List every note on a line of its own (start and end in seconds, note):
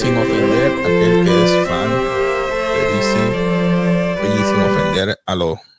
0.00 0.84 C4
0.00 0.85 E4
0.00 0.78 G4
0.00 1.25 C5
0.83 1.64 F3
0.83 1.69 F4
0.83 1.24 A4
1.25 1.66 B4
1.25 1.64 D5
1.64 2.06 C4
1.64 2.50 G4
1.64 4.15 C5
1.64 3.31 E5
2.07 2.49 A#3
2.49 2.91 A3
2.49 4.17 A4
2.92 3.32 G3
3.32 4.15 F3
3.32 4.98 D5
4.15 4.98 G3
4.15 4.98 G4
4.15 4.98 B4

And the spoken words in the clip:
sin ofender a aquel que es fan de DC y sin ofender a los